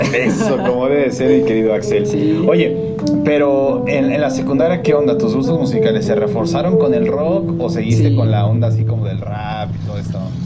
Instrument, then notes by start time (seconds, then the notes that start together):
tuba
0.00 C#3
0.60 B3
1.22 A3
1.82 G#3
2.42 A3
3.01 D4
3.65 B3
4.24 C4
4.56 B3
4.82 A3
5.43 B3
5.72 A3
6.04 G#3
6.38 E3
6.68 A3
7.25 E3
7.87 A2